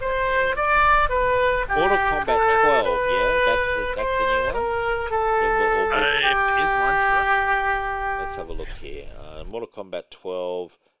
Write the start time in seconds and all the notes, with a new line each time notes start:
0.00 C5
0.56 D5
1.09 B4
1.68 G4
2.26 A4
2.84 B4
3.96 C5
4.53 A#4
5.10 A4
6.22 G4